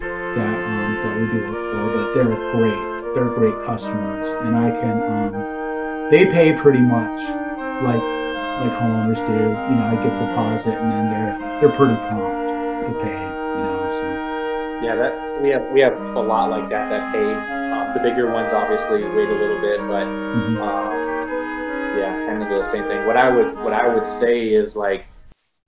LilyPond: <<
  \new Staff \with { instrumentName = "flute" } { \time 4/4 \tempo 4 = 79 c''2 d''4 c''4 | d''4 dis''4 f''4 g''4~ | g''2. f''4~ | f''2 g''4 f''4~ |
f''4 g''2.~ | g''4 dis''2 f''4 | dis''4 cis''2 c''8 cis''8 | b'4 ais'8 gis'8 ais'4 gis'4 | }
  \new Staff \with { instrumentName = "oboe" } { \time 4/4 a'2 ais'4 c''4 | ais'1~ | ais'2 c''2 | ais'2. c''4 |
ais'1~ | ais'2 gis'2 | g'4 gis'4 ais'4. gis'16 g'16 | gis'4. g'16 f'16 g'4 dis'4 | }
  \new Staff \with { instrumentName = "clarinet" } { \time 4/4 f'1~ | f'4 dis'4. d'8 dis'4~ | dis'1 | d'8 c'8 d'4 dis'2 |
d'4 dis'2.~ | dis'4. cis'8 c'4 cis'8 c'8 | ais4 f'4 dis'2~ | dis'2~ dis'8 cis'8 b4 | }
  \new Staff \with { instrumentName = "bassoon" } { \time 4/4 f2 ais4 a4 | ais8 gis8 g8 dis8 ais4 dis4~ | dis4 dis'8 d'8 c'8 ais8 gis4 | ais8 gis8 g8 f8 dis4 gis4 |
ais4 dis2.~ | dis4 g4 gis4 cis4 | dis4 f4 g4 gis8 ais8 | b8 cis'8 dis'4 dis4 gis4 | }
>>